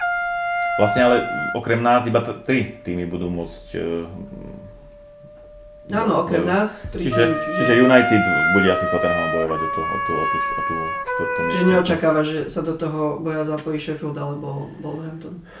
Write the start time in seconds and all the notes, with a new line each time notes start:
0.00 F5
1.58 D5
7.11 D#5
7.89 F5
8.66 D#5
9.49 C#5
11.06 B4